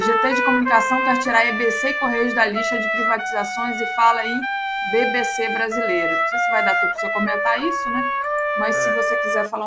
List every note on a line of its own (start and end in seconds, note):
0.00 0.30 A4
0.30 0.61 B4
0.65 1.24 C5
1.24 2.50 D5
2.54 3.17 E5
3.18 4.41 F#5
4.41 5.68 G5
5.70 6.31 E5
6.31 6.94 F5
6.97 7.26 E5
7.26 7.58 D5
7.60 8.23 C#5
8.23 9.46 D5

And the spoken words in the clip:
GT de comunicação quer tirar EBC e Correios da lista de privatizações e fala em BBC brasileiro. Não sei se vai dar tempo para você comentar isso, né? Mas é. se você quiser falar